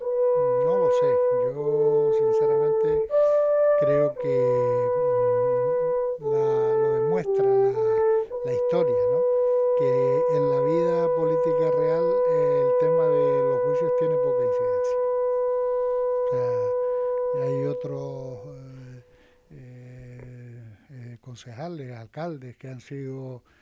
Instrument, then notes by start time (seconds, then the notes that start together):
horn
0.00 B4
1.56 A4
3.09 D5
4.16 B4
6.21 A4
7.24 G4
7.74 A4
8.30 B4